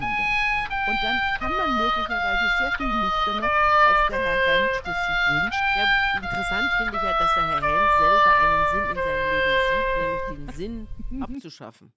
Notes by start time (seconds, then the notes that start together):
0.00 G#5
0.70 G5
1.40 D#5
2.09 F5
2.79 D#5
3.41 D5
4.11 C5
4.84 F5
5.50 G5
6.22 F5
6.92 E5
7.61 D5
8.95 C5